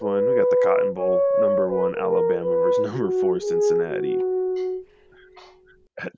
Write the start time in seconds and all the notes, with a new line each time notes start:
0.00 B4
0.95 C#5
1.68 B4
1.93 A#4
2.40 B4
2.91 F#4
3.39 G#4
3.87 F#4